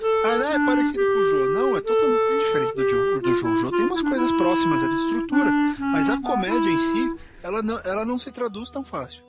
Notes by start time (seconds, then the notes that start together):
0.00 A4
0.48 D4
0.94 G4
1.83 A4
2.75 G4
3.20 F4
3.41 E4
3.69 F4
3.93 E4
4.02 D4
4.15 E4
5.28 D4
5.77 C#4
6.20 B3
6.46 E4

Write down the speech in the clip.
Ah, não, é parecido com o Jô. Não, é totalmente diferente do, Joe, do Jô. O Jô tem umas coisas próximas ali de estrutura, mas a comédia em si, ela não, ela não se traduz tão fácil.